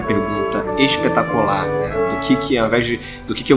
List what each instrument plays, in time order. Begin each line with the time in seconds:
0.00 tuba A3, trombone E4, horn A4, trumpet C#5
0.35 tuba G3
0.64 tuba F#3, trombone D4, trumpet D5
0.97 tuba E3
1.26 tuba D3, trombone F4, horn B4
1.59 trombone B3, horn G#4
1.89 tuba A3, trombone C#4, horn A4, trumpet E5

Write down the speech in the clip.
pergunta espetacular, né? Do que que, ao invés de, do que que eu